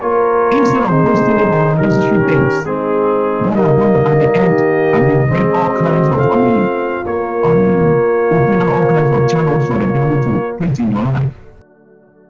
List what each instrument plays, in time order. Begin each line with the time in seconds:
0.00 tuba A#3, trombone F4, horn A#4, trumpet C#5
0.87 tuba C4, trombone D#4, horn G#4, trumpet C5
1.33 tuba C#4
1.76 tuba D#4, horn G4, trumpet A#4
2.19 tuba D#3, trombone C#4
2.65 tuba G#3, trombone C4, horn D#4, trumpet G#4
3.53 tuba G3, trombone A#3, trumpet D#5
4.38 tuba D#3, horn G4
5.27 tuba G#3, trombone C4, horn G#4
5.72 horn F#4
6.15 tuba A3, horn F4, trumpet F5
7.05 tuba A#3, trombone A#3, trumpet C#5